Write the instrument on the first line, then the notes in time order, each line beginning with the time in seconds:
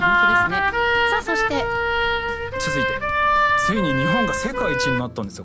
oboe
0.00 F4
0.50 G4
0.72 A#4
1.25 A4
1.51 A#4
2.52 C5
3.00 D5
3.74 C5
4.52 B4